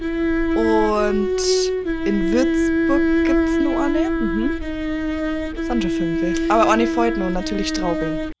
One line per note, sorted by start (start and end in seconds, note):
0.00 0.92 E4
0.94 1.85 F#4
1.85 4.60 E4
4.60 5.53 D#4
5.56 7.37 E4
7.37 8.30 D#4